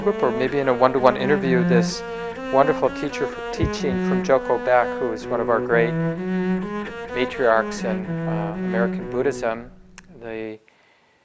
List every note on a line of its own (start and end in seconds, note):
0.00 0.47 A3
0.49 0.96 A#3
0.98 1.19 G#3
1.19 1.42 G3
1.42 1.89 F3
1.89 2.36 A#3
2.36 2.83 C4
2.86 3.09 C#4
3.09 3.32 B3
3.32 3.56 A#3
3.56 3.79 G#3
3.79 4.26 F#3
4.26 5.20 B3
5.22 5.69 B2
5.70 6.17 E3
6.17 6.62 F#3
6.62 6.85 G#3
6.88 7.08 A#3
7.08 7.31 B3
7.31 7.54 A#3
7.54 7.78 G#3
7.80 8.03 F#3
8.06 8.53 E3
8.53 8.99 F#3
8.99 9.47 B2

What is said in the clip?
group or maybe in a one to one interview, this wonderful teacher teaching from Joko Beck, who is one of our great matriarchs in uh, American Buddhism, the